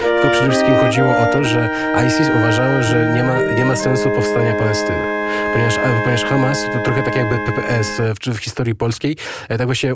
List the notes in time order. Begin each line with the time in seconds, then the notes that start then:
0.00 A#3 F4 A#4 D5
0.46 C4 D#4 G4 D#5
0.92 A#3 D4 A#4 F5
1.41 D#4 G5
2.86 D#3
3.32 G3 A#5
3.79 G#3 C5 G#5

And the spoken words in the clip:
tylko przede wszystkim chodziło o to, że ISIS uważało, że nie ma, nie ma sensu powstania Palestyny. Ponieważ, ponieważ Hamas to trochę tak jakby PPS w, w historii polskiej, e, tak właśnie